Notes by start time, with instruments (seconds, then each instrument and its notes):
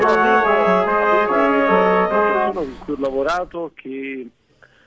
0.00 bassoon A3, trombone F#4, trumpet C#5, clarinet F#5
0.45 bassoon G#3, trombone G#4, clarinet E5
0.65 bassoon F#3
0.85 bassoon G#3, trumpet C5, clarinet D#5
1.26 bassoon C#4, trumpet C#5, clarinet E5
1.49 clarinet D#5
1.68 bassoon F#3, trombone A4
2.09 bassoon G#3, trombone G#4, trumpet C5
2.34 trombone F#4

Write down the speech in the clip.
io avevo, avevo un, una persona con cui ho lavorato che